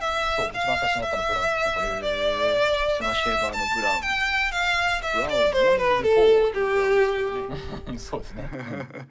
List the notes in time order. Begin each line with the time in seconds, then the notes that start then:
0.00 E5
0.54 F5
1.02 E5
2.02 D5
3.01 E5
3.53 A5
4.02 G5
4.51 F5
5.02 E5
5.29 D5
5.52 C5
5.77 B4
6.02 A4
6.53 G4